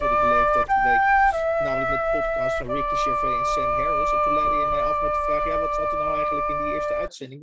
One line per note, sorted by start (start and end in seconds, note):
0.00 0.66 D5
0.67 1.32 G5
1.32 2.63 E5
2.67 7.08 D5